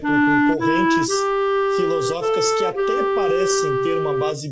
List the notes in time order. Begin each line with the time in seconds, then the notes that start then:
0.02 D4
0.57 E4
1.07 G4
2.19 A4
2.74 G4